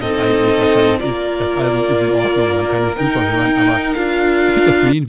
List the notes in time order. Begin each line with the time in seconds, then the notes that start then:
0.00 C4 D#4 A4 D#5
0.98 A#3 F4 A#4 D5
2.96 D#4 G5
3.93 D4 F4 F5